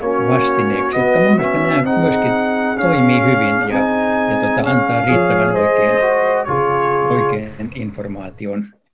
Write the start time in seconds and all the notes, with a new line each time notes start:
0.00 A#3 C#4 F#4 C#5
0.92 B3 D#5
1.38 C#4 E5
1.83 C4 D#4 G#4 F#5
2.76 C#4 F5
3.70 C4 D#4 G#5
4.60 C#4 F5
5.07 F3 G#4 C#5
5.54 G#3 C5 D#5
6.01 F#4
6.44 C#3 F4 G#4 C#5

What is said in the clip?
vastineeksi, jotka mun mielestä nämä myöskin toimii hyvin ja, ja tota, antaa riittävän oikein, oikein informaation,